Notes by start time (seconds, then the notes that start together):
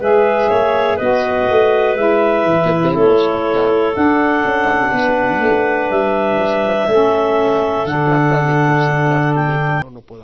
0.00 G#3 G#4 B4 E5
0.49 A#3 C#5
0.96 B3 F#4 B4 D#5
1.50 A3
1.95 G#3 E4 E5
2.44 E3
2.93 A3 A4 C#5
3.93 D4 F#5
4.44 C#4
4.90 B3 B4
5.41 A3
5.90 G3 E5
6.87 A3 C#4 A4
7.85 D3 D4 F#5
9.35 G5